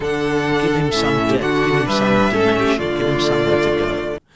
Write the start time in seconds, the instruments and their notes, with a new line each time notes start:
0.00 cello D3, viola D4, violin A4 F#5
0.90 cello A2, viola C#4, violin E5
1.27 violin G4
1.39 cello D3, viola D4, violin F#4 F#5
1.85 cello G3, violin B4 E5
2.32 cello A3, viola C#4, violin A4
2.58 violin G4
2.77 cello D3, viola A3, violin F4 D5